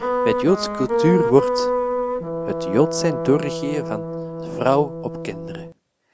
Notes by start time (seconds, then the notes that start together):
0.00 B3
0.46 G#3
0.88 A#3
1.35 B3
2.20 E3